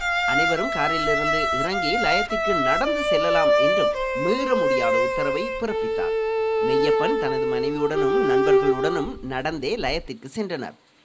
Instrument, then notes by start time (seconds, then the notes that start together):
violin
0.00 F5
0.56 E5
1.71 F5
2.30 E5
2.84 D5
3.94 C5
5.68 A4
7.92 G4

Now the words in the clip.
அனைவரும் காரிலிருந்து இறங்கி லயத்திற்கு நடந்து செல்லலாம் என்றும் மீற முடியாத உத்தரவை பிறப்பித்தார். மெய்யப்பன் தனது மனைவியுடனும் நண்பர்களுடனும் நடந்தே லயத்திற்கு சென்றனர்.